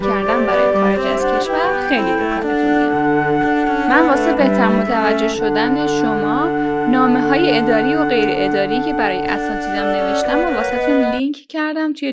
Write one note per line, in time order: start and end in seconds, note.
0.00 0.21 G3
0.00 1.94 G4
0.00 0.23 B4
0.00 0.99 D5
0.26 0.50 A3
0.26 0.49 C5
0.49 0.73 B3
0.49 0.96 D5
0.73 0.96 G3
0.96 1.21 C4
0.96 1.45 C5
0.96 1.20 E5
1.20 1.44 D4
1.20 1.44 F#5
1.44 1.69 E4
1.44 1.94 B4
1.44 2.44 G5
1.70 1.94 B3
1.94 2.18 C4
1.94 2.43 E4
1.94 3.88 A4
2.18 2.42 A3
2.42 2.91 D4
2.42 4.86 D4
2.42 4.37 F#5
2.92 3.41 D3
3.43 3.67 D4
3.67 3.91 C#4
3.88 4.12 B3
3.88 4.85 B4
4.12 4.36 A3
4.37 4.86 G3
4.37 5.35 E5
4.86 5.35 A3
4.86 5.35 C#4
4.86 9.76 A4
5.37 9.27 D3
5.37 9.75 D4
5.37 11.20 F#5
9.27 9.99 D4
9.75 10.24 A4
9.75 10.48 D5
9.99 10.23 C#4
10.24 10.48 B3
10.24 11.20 B4
10.48 10.72 A#3
10.48 10.72 C#5
10.73 11.20 B3
10.73 11.20 D#5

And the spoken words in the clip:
کردن برای خارج از کشور خیلی به کارتون میاد. من واسه بهتر متوجه شدن شما نامه های اداری و غیر اداری که برای اساتیدم نوشتم و واسهتون لینک کردم توی